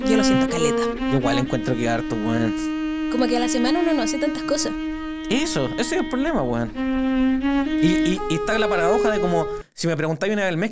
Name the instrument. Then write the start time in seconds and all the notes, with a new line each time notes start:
viola
0.01 C4
0.49 A#3
0.98 C4
1.21 C#4
1.46 D#4
6.74 C4
7.42 C#4
7.66 D#4
8.16 G#4